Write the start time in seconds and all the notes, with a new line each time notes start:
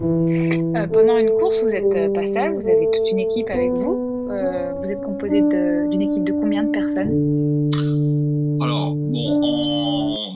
0.00 E3
0.90 A3
1.76 G3
2.63 A3
3.52 B3
4.40 C#4
5.28 D4
7.05 D3
9.24 D4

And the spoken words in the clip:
Euh, pendant une course, vous n'êtes euh, pas seul, vous avez toute une équipe avec vous. Euh, vous êtes composé d'une équipe de combien de personnes? Alors, bon, en...